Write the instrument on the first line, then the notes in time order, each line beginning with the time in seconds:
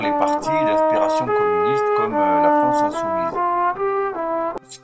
trombone
0.00 D4
0.44 D#4
1.26 G#4
2.10 D4
2.91 E4
3.34 F4
3.75 G4
4.14 E4